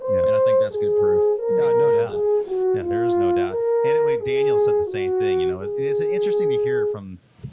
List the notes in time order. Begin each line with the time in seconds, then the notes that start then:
0.00 C5
0.70 G#4
1.38 A#4
2.09 G#4
2.46 F#4
2.80 F4
3.50 A#4
4.20 G#4
4.86 F#4
5.60 G#4